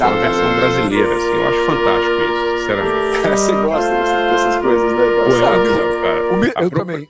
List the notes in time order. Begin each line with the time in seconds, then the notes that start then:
0.00 F2 A4 C5 F5
0.90 A#3 F4 A#4 D5
2.77 A3 G4
3.21 G3 D#5
3.70 A3 F4 C5 F5
4.61 A#3 A#4 D5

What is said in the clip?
É uma versão brasileira, assim. Eu acho fantástico isso, sinceramente. Você gosta dessas, dessas coisas, né, Pô, eu adoro, cara. O, eu Apro também.